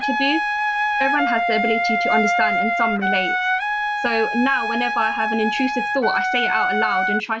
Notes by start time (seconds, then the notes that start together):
0.00 G#5
1.17 F5
3.01 F#5
3.59 G#5
6.02 F#5